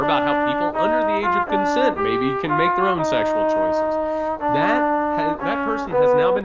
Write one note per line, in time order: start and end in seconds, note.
0.00 0.74 D4
0.74 1.22 D#4
1.22 1.47 F4
1.47 1.95 D4
1.95 2.45 G4
2.49 2.97 F4
2.97 4.40 D#4
4.40 5.38 D4
5.40 5.89 C#4
5.91 6.40 B3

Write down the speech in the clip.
about how people under the age of consent maybe can make their own sexual choices. That has, that person has now been